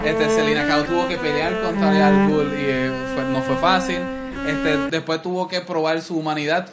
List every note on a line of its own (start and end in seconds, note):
0.00 0.56 A3
0.56 0.84 D4
0.85 1.14 C4
1.15 1.43 B3
1.44 1.73 A3
1.73 2.29 G3
2.29 4.31 C4
4.34 4.90 C#4